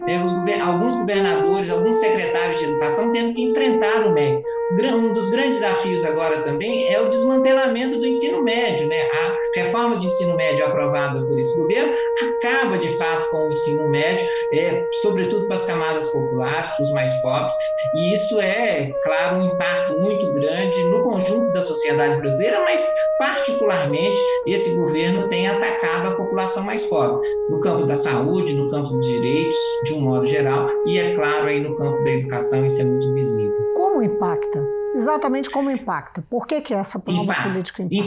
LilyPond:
\new Staff \with { instrumentName = "horn" } { \time 4/4 \tempo 4 = 54 f'4 g'8 a'8 ais'4 a'4 | ais'2 c''4 ais'4~ | ais'4 c''4 ais'2~ | ais'2. dis''4~ |
dis''4 cis''4. b'8 cis''8 ais'8 | dis''4 cis''8 b'8 ais'2 | gis'2 ais'4 gis'4~ | gis'8 ais'8 gis'2. | }